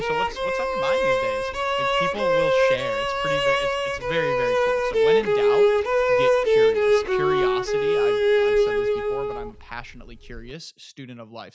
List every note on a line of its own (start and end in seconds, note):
0.00 0.31 A#4
0.35 1.53 C5
1.53 2.15 C#5
2.18 2.77 C5
2.77 4.00 C#5
4.00 4.92 B4
4.93 5.23 A4
5.25 5.84 G#4
5.84 6.45 B4
6.45 6.74 A4
6.74 7.05 G#4
7.07 7.66 F#4
7.66 9.49 G#4